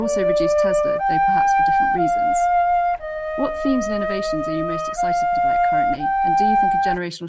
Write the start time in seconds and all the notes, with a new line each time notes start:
0.00 D5
0.98 G5
1.97 F5
2.99 D#5
4.96 F5
5.96 G5